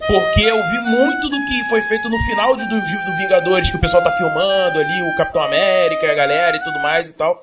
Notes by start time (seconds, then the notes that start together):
0.00 D#5
0.42 F5
0.84 F#5
1.30 G#5
2.11 A#5
2.57 G5
3.81 F5
4.48 G5
5.32 D#5
6.16 F5
6.59 F#5